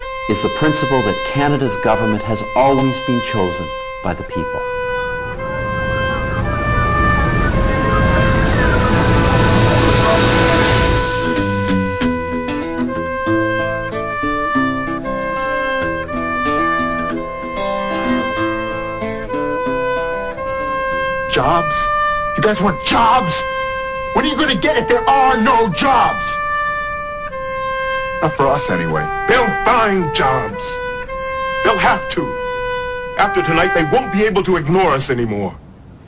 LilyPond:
\new Staff \with { instrumentName = "oboe" } { \time 4/4 \tempo 4 = 56 c''4. b'8 c''2 | b'4 c''4 d''4 c''4 | b'1 | c''4 d''4 c''4 d''4 |
c''2 b'4 c''4 | d''4 c''2 a'4 | d''4. c''4 b'8 g'4 | a'8 b'8 c''4 b'4 g'4 | }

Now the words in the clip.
is the principle that Canada's government has always been chosen by the people. Jobs? You guys want jobs? When are you going to get it? There are no jobs. Not for us, anyway. They'll find jobs. They'll have to. After tonight, they won't be able to ignore us anymore.